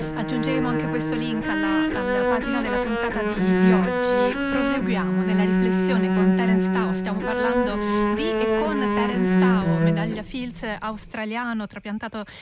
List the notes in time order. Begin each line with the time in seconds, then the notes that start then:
0.00 D#3
1.42 D#4
1.93 B3
2.42 C#4
2.65 B3
2.86 A#3
3.12 G#3
3.38 F#3
3.84 B3
4.33 C#4
4.80 F#3
7.22 B3
7.70 G#3
8.17 A3
8.65 G#3
9.13 F#3
9.62 E3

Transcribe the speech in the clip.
Aggiungeremo anche questo link alla, alla pagina della puntata di, di, oggi. Proseguiamo nella riflessione con Terence Tao, stiamo parlando di e con Terence Tao, medaglia Fields australiano trapiantato